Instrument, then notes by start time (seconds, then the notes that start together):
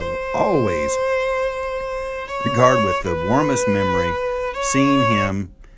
violin
0.00 C5
2.28 C#5
3.04 B4
4.54 C#5